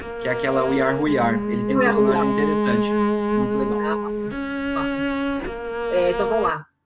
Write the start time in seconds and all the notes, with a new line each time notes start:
0.00 A#3
1.06 G#3
4.31 C#4
5.45 A#3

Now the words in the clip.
que é aquela We Are Who We Are. Ele tem um personagem interessante, muito legal. Ah, massa, massa. É, então vamos lá.